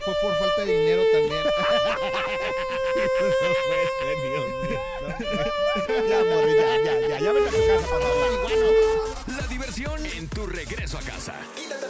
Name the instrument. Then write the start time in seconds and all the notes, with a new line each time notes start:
violin
0.00 D5
0.66 A4
1.30 D5
1.94 C5
5.23 D5
5.87 A4
7.17 G#4
7.51 A4
7.85 B4
8.48 A4